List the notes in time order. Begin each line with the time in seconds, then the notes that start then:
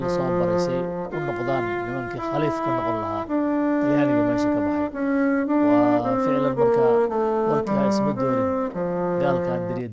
0.00 F3
1.10 F4
2.17 E4
3.27 D4
4.92 C#4
5.46 D4
6.03 C4
6.55 A#3
7.09 A3
7.65 G3
8.15 C4
8.74 F3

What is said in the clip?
la soo baraysay u noqdaan nimankii khaliif ka noqon lahaa talyaaniga meesha ka baxay. Waa ficlan marka warkii ha isma doorin gaalkaan diriya